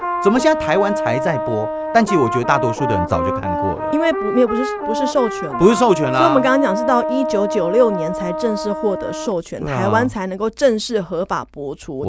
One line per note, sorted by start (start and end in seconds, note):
0.00 0.34 F4
0.37 2.07 D#4
2.07 2.41 F4
2.42 2.76 D#4
2.78 3.09 D4
3.09 3.42 C4
3.42 3.76 D4
3.77 4.11 D#4
4.11 4.46 G4
4.47 4.80 G#4
4.80 5.14 D4
5.15 5.49 G4
5.51 5.86 F4
5.86 9.30 D#4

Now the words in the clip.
怎么现在台湾才在播？但其实我觉得大多数的人早就看过了，因为不没有不是不是授权不是授权啦。所以我们刚刚讲是到一九九六年才正式获得授权，啊台湾才能够正式合法播出。